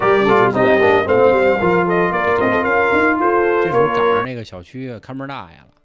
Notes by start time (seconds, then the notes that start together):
0.00 G3 G4 A#4 D5
0.25 F4 A4
0.53 C4 D#4 G4 D#5
0.80 A#3 D4
1.04 A3 C4 C5 F5
1.31 G3
1.59 F3 F4 A#4
1.85 A4 D#5
2.11 A#3 A#4 D5
2.40 C4 D#5
2.51 A4
2.62 C#4 A#4 F5
2.92 D#4
3.19 F4 A4 C5
3.71 A#3 A#4 C#5